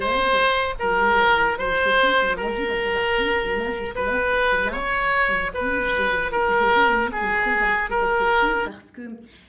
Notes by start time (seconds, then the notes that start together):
0.00 C5
0.79 A#4
1.58 C5
2.36 A#4
3.95 B4
4.72 C#5
5.53 B4
6.31 A#4
7.12 G#4
7.89 A#4